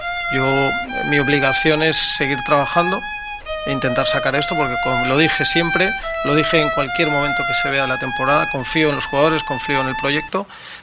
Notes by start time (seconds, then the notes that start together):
0.00 F5
0.88 G5
1.69 G#5
3.45 D#5
4.31 F5
5.15 G5
6.02 E5
6.86 F5
7.72 G#5
8.59 A5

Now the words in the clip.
Yo, mi obligación es seguir trabajando e intentar sacar esto, porque como lo dije siempre, lo dije en cualquier momento que se vea la temporada, confío en los jugadores, confío en el proyecto,